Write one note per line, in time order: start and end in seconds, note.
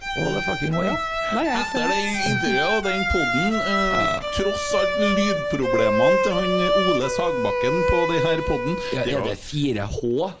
0.00 0.70 G5
0.72 1.42 E5
1.44 2.13 A5
2.13 2.82 G5
2.82 3.50 F5
3.50 4.20 E5
4.21 5.61 D5
5.62 6.30 C5
6.30 7.00 D5
7.01 9.10 B4